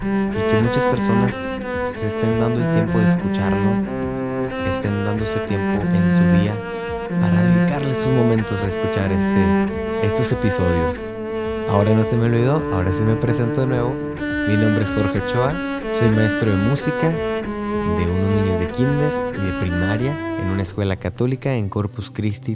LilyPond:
\new Staff \with { instrumentName = "cello" } { \time 4/4 \tempo 4 = 93 g8 a8 b8 g8 c'8 b8 a4 | e8 f8 g4 c4 c'8 ais8 | a8 g8 f4 ais4 f4 | a4 ais8 a8 g4 a4 |
b4 a2 d4~ | d2 d'4 cis'8 b8 | cis'8 a8 d'8 cis'8 b8 a8 gis4 | a4 b4 cis'8 d'8 e'4 | }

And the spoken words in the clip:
y que muchas personas se estén dando el tiempo de escucharlo, estén dándose tiempo en su día para dedicarle sus momentos a escuchar este estos episodios. Ahora no se me olvidó, ahora sí me presento de nuevo. Mi nombre es Jorge Ochoa, soy maestro de música de unos niños de kinder y de primaria en una escuela católica en Corpus Christi,